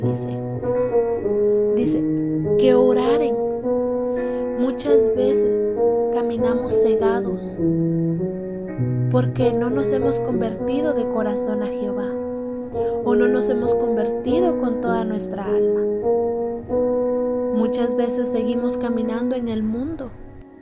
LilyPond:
\new Staff \with { instrumentName = "tuba" } { \time 4/4 \tempo 4 = 99 b,4 b8 ais8 gis4 dis4 | gis4 ais4 b2 | a8 gis4 ais4 b8 a8 g8 | fis8 e4 fis4 b,4 ais8 |
gis8 ais8 fis8 b2~ b8~ | b4 ais8 gis4 ais4 b8~ | b8 fis4 gis4 ais4 b8~ | b1 | }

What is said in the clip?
dice. Dice, que oraren. Muchas veces caminamos cegados porque no nos hemos convertido de corazón a Jehová o no nos hemos convertido con toda nuestra alma. Muchas veces seguimos caminando en el mundo